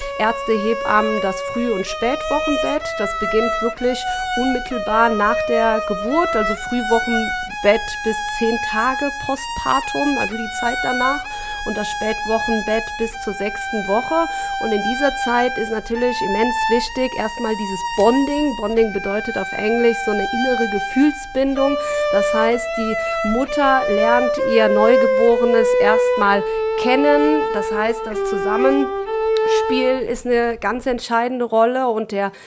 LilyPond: \new Staff \with { instrumentName = "violin" } { \time 4/4 \tempo 4 = 64 cis''2 dis''4 e''4 | fis''4 dis''4. e''8 fis''4 | gis''2 ais''8 gis''8 fis''4 | gis''2 g''2~ |
g''4 a''4 ais''2 | g''2. d''4 | e''4 d''4 c''4 b'4 | a'2 g'4 a'4 | }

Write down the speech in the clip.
Ärzte, Hebammen das Früh- und Spätwochenbett. Das beginnt wirklich unmittelbar nach der Geburt, also Frühwochenbett bis zehn Tage postpartum, also die Zeit danach, und das Spätwochenbett bis zur sechsten Woche. Und in dieser Zeit ist natürlich immens wichtig, erstmal dieses Bond Bonding. Bonding bedeutet auf Englisch so eine innere Gefühlsbindung. Das heißt, die Mutter lernt ihr Neugeborenes erstmal kennen. Das heißt, das Zusammen Spiel ist eine ganz entscheidende Rolle und der